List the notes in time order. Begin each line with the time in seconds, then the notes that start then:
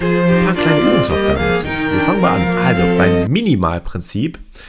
0.00 F3 F4 G#4 C5
0.27 D#4 G4
0.54 A#3 D4 F4 D5
0.80 G#3 C4
1.08 G3 A#3 G4 D#5
1.35 F3 G#4 F5
1.61 D#3 D#4 A#4 G5
1.90 D4
2.18 F3 C4 F5
2.47 A#3
2.72 C4 A4
2.97 D#5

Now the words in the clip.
ein paar kleine Übungsaufgaben dazu. Wir fangen mal an. Also beim Minimalprinzip